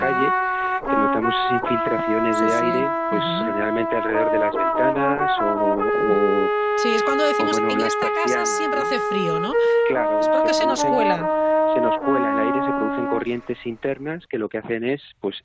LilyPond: \new Staff \with { instrumentName = "trombone" } { \time 4/4 \tempo 4 = 145 fis'2 cis'4 fis'4 | e'1~ | e'2 dis'4 e'8 dis'8 | cis'8 fis'8 e'8 dis'8 gis'2~ |
gis'1~ | gis'2. ais'4 | dis'2 d'4 dis'4~ | dis'4 cis'2. | }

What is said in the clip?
calle, que notamos esas infiltraciones sí, de aire, pues uh -huh. generalmente alrededor de las ventanas o, o sí, es cuando decimos bueno, en esta casa siempre ¿no? hace frío, ¿no? Claro. Es porque se, se nos cuela se nos cuela el aire, se producen corrientes internas que lo que hacen es pues